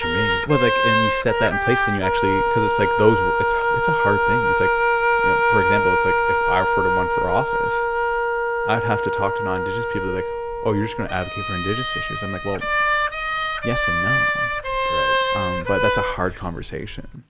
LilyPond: \new Staff \with { instrumentName = "oboe" } { \time 4/4 \tempo 4 = 119 ais'4 c''4. ais'8 g'4 | ais'1~ | ais'1~ | ais'1~ |
ais'1~ | ais'2 dis''2~ | dis''4 d''4 dis''4 d''4~ | d''4 c''2 b'4 | }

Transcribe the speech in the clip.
to me. well like and you set that in place then you actually because it's like those it's it's a hard thing it's like you know for example it's like if i were to run for office i'd have to talk to non-indigenous people they're like oh you're just going to advocate for indigenous issues i'm like well yes and no Right. um, but that's a hard conversation